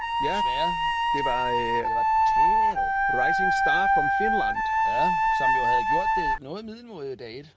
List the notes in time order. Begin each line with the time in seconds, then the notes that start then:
0.00 A#5
1.82 A5
2.74 G5
4.54 A5